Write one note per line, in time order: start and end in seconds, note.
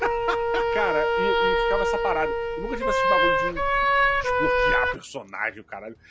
0.00 2.80 A#4
2.80 3.50 C5
3.56 4.24 C#5
4.24 4.94 B4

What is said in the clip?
Cara, e, e ficava essa parada. Eu nunca tive esse bagulho de, de desbloquear personagem, caralho.